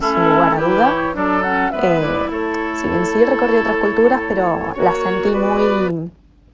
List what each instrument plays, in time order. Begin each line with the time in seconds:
0.00 bassoon A3, clarinet C#4, oboe E4, flute A4
0.56 bassoon E3, clarinet E4, oboe G4, flute B4
0.85 flute C#5
1.13 bassoon F#3, clarinet D4, oboe A4, flute D5
1.42 clarinet C#4, flute F#5
1.70 bassoon G#3, clarinet B3, oboe B4, flute E5
1.99 clarinet E4, flute D5
2.30 bassoon A3, oboe A4, flute C#5
4.73 bassoon A#3, clarinet F#4, oboe C#5
5.31 bassoon B3, oboe B4, flute D5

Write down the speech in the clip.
sin lugar a duda. Eh, si bien sí recorrí otras culturas, pero las sentí muy,